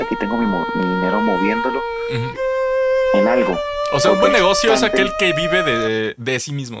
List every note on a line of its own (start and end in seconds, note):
0.00 2.34 A#4
2.35 3.52 C5
3.52 4.70 D5
4.71 5.88 D#5